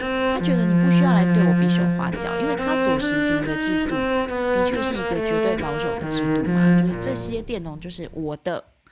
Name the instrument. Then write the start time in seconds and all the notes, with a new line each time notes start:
cello
0.00 C4
0.39 F3
2.15 A#3
2.58 C4
3.00 D4
3.46 D#4
3.89 C4
4.29 B3
4.75 C4
4.95 A#3
5.15 A3
5.60 A#3
6.01 D#3
6.46 F3
6.89 A#2